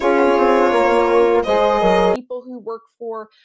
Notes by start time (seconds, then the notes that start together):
0.00 C#4 F4 G#4 C#5
0.37 C4
0.70 A#3 A#4
1.43 G#3 G#4 C5 D#5
1.80 F#3 A#4